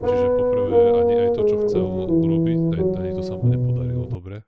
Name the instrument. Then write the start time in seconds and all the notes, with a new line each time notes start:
tuba
0.02 B3
0.71 A#3
1.36 G#3
1.74 F#3
2.07 E3
2.77 F#3
3.41 B2